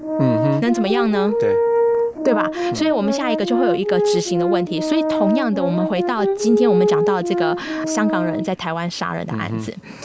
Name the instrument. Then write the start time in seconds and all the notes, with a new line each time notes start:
horn
0.00 D#4
0.65 F4
0.85 G4
1.10 G#4
1.28 A#4
2.15 D#4
2.54 F4
2.77 D#4
3.00 C#4
3.19 D#4
3.40 F4
3.81 G#4
4.25 F4
4.66 D#4
5.50 C#4
5.70 D#4
5.94 F4
6.17 G4
6.36 G#4
7.19 F4
7.64 D#4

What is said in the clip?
嗯哼，能怎么样呢？对，对吧？所以我们下一个就会有一个执行的问题。所以同样的，我们回到今天我们讲到这个香港人在台湾杀人的案子，